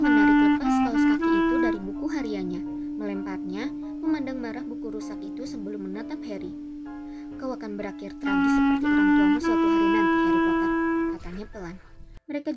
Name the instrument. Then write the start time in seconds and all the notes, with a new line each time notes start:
clarinet
0.00 D4
0.60 C4
0.90 D4
1.18 E4
1.77 D4
8.22 C#4
8.80 D4
9.40 E4